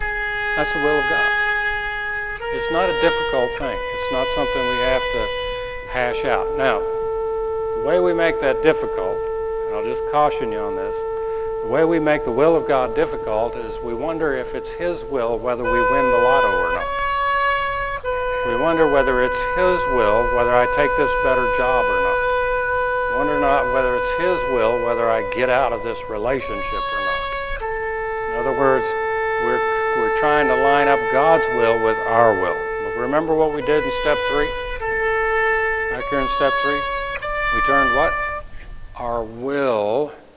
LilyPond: \new Staff \with { instrumentName = "oboe" } { \time 4/4 \tempo 4 = 50 gis'2 ais'4 b'4~ | b'4 a'2.~ | a'1~ | a'4 b'4 cis''4 b'4~ |
b'1~ | b'2 cis''4 a'4~ | a'1 | b'4 a'4 cis''4 d''4 | }